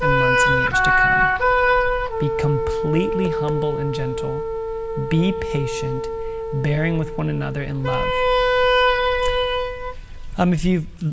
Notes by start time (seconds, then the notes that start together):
0.00 B4
0.71 F#4
1.39 B4
2.09 A4
7.84 B4